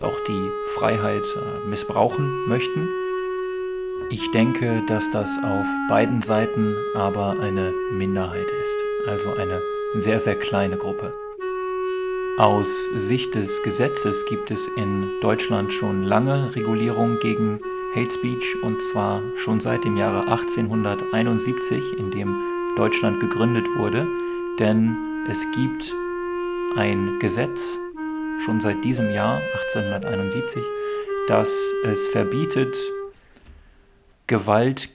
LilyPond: \new Staff \with { instrumentName = "clarinet" } { \time 4/4 \tempo 4 = 58 gis'2 fis'2 | e'8 dis'8 cis'4 gis'4 fis'4 | gis'2. fis'4~ | fis'4 gis'4 fis'2 |
gis'4 fis'2 f'4 | fis'4. f'2~ f'8 | dis'4 f'2 dis'4 | c''4 ais'8 gis'8 g'2 | }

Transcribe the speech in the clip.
auch die Freiheit äh, missbrauchen möchten. Ich denke, dass das auf beiden Seiten aber eine Minderheit ist, also eine sehr, sehr kleine Gruppe. Aus Sicht des Gesetzes gibt es in Deutschland schon lange Regulierung gegen Hate Speech und zwar schon seit dem Jahre 1871, in dem Deutschland gegründet wurde, denn es gibt ein Gesetz schon seit diesem Jahr 1871, das es verbietet, Gewalt